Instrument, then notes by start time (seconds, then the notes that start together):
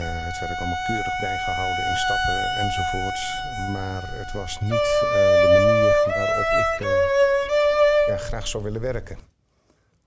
violin
0.00 F#5
4.70 D5
6.08 E5
6.82 C#5
7.48 D5